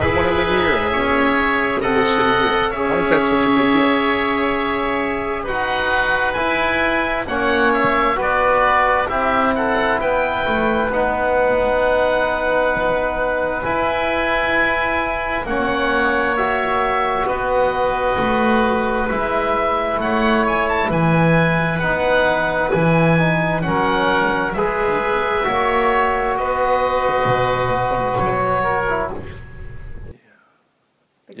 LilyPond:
<<
  \new Staff \with { instrumentName = "oboe" } { \time 4/4 \tempo 4 = 66 e''2 fis''4 e''4~ | e''2 fis''4 gis''4 | fis''8 e''8 d''4 e''8 fis''8 g''4 | fis''2. gis''4~ |
gis''4 fis''4 e''4 dis''4~ | dis''4 e''4 fis''8 gis''16 a''16 gis''4 | fis''4 gis''4 fis''4 e''4~ | e''4 dis''2 cis''4 | }
  \new Staff \with { instrumentName = "oboe" } { \time 4/4 b'4 cis''4 dis''4 cis''4~ | cis''2 b'2 | cis''4 b'4 g'8 a'8 b'4~ | b'1~ |
b'4 cis''2 b'4~ | b'2 cis''4 b'4~ | b'2 ais'4 b'4 | cis''4 b'2~ b'8 ais'8 | }
  \new Staff \with { instrumentName = "trombone" } { \time 4/4 gis'2 a'4 gis'4~ | gis'2 fis'4 e'4 | cis'4 fis'4 e'2 | dis'2. e'4~ |
e'4 cis'4 fis'2~ | fis'4 e'2. | dis'4 e'8 dis'8 cis'4 gis'4 | fis'2.~ fis'8. e'16 | }
  \new Staff \with { instrumentName = "double bass" } { \time 4/4 e'8 dis'8 cis'4 c'4 cis'4~ | cis'2 dis'4 e'4 | ais4 b4 c'4 b8 a8 | b2. e'4~ |
e'4 ais2 b4 | a4 gis4 a4 e4 | b4 e4 fis4 gis4 | ais4 b4 b,4 fis4 | }
>>